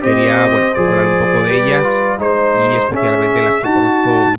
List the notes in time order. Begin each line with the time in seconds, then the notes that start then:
0.00 C4 G4 C5 D#5
0.73 F3 G#4 D5
1.45 G3 G4 B4
1.82 F4
2.18 G#3 D#4 C5
2.90 C#4 G#4 E5
3.62 D#4 F#4 A5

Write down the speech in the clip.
quería, bueno, hablar un poco de ellas y especialmente las que conozco un